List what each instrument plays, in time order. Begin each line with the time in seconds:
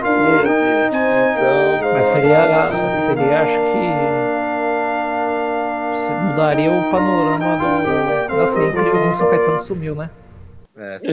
0.00 tuba D4, trombone F4, horn A#4, trumpet F5
0.44 tuba D#4, trombone D#4, trumpet G5
0.90 tuba C4, horn C5, trumpet G#5
1.35 tuba A#3, horn G4, trumpet G5
1.78 tuba G#3, horn C5, trumpet F5
2.22 tuba A#3, trombone D4, horn A#4
2.70 tuba F3, trombone D#4, trumpet G5
2.93 tuba D#3
3.14 tuba A#3, trombone D4, trumpet F5
6.49 tuba D#4, trombone D#4, trumpet G5
6.94 tuba D4, trombone F4, trumpet A#5
7.36 tuba D#4, trombone D#4, trumpet G5
7.59 tuba D4, trombone F4
7.84 tuba C4, trombone G4, horn D#5
8.06 tuba A#3, horn D5
8.27 tuba A3, trombone C4, horn C5, trumpet F5
8.51 tuba G3, horn A#4, trumpet D#5
8.72 tuba F3, trombone F4, horn A4, trumpet D5
8.93 trumpet D#5
9.19 tuba A#3, horn A#4, trumpet D5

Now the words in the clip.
Meu Deus. Então. Mas seria, seria, acho que mudaria o panorama do. Nossa, é incrível como o São Caetano sumiu, né? É, sumiu.